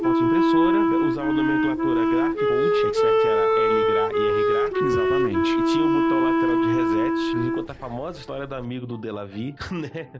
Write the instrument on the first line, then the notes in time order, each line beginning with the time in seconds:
clarinet
0.00 E4
1.17 D#4
1.75 E4
2.34 G#4
2.93 A4
4.10 G#4
4.70 F#4
5.30 E4